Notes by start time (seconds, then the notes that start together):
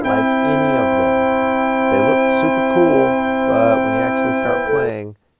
0.00 C4 E4 C5 G5
4.44 B3
4.66 A3